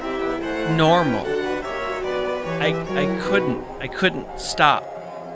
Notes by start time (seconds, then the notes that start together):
0.00 C4 E4 G4 E5
0.20 B3
0.40 A3 C5 F#5
0.81 B3 D4 B4 G5
1.02 C#4 E4
1.21 D4 F#4 A4 F#5
1.43 B4
1.61 A#3 G4 C#5 E5
1.82 F#4
2.02 B3 B4 D5
2.43 E3 G4 C#5
2.61 D5
2.72 E5
2.85 F#3 F#4 A#4 C#5
3.05 E4
3.21 B2 D#4 B4
3.28 F#4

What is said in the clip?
normal. I I couldn't. I couldn't stop.